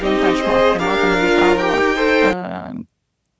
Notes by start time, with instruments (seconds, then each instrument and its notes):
0.00 cello C4, viola D#4, violin G4 D#5
0.40 viola G#4, violin C5
0.78 cello D4, viola G4, violin A#4 F5
1.21 viola F4
1.56 cello D#4, viola G4, violin G5
1.94 viola A4, violin C5